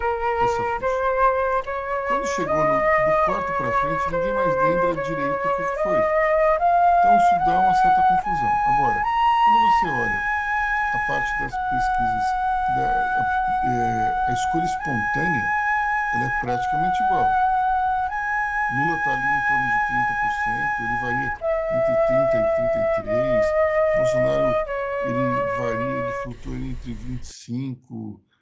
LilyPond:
\new Staff \with { instrumentName = "flute" } { \time 4/4 \tempo 4 = 73 ais'4 c''4 cis''4 dis''4 | cis''4 c''4 cis''4 dis''4 | f''4 fis''4 gis''4 ais''4 | gis''2 fis''2~ |
fis''2 gis''2 | fis''2 gis''2~ | gis''2 e''2 | dis''2 cis''2 | }